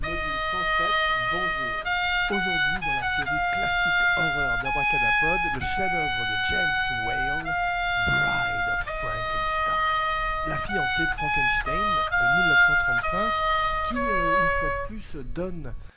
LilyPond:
\new Staff \with { instrumentName = "oboe" } { \time 4/4 \tempo 4 = 129 dis''1 | f''4 fis''4 gis''8 fis''8 f''4~ | f''2 gis''2 | fis''1 |
f''2. dis''4~ | dis''2. fis''4 | gis''4 dis''4 f''2 | dis''2 cis''2 | }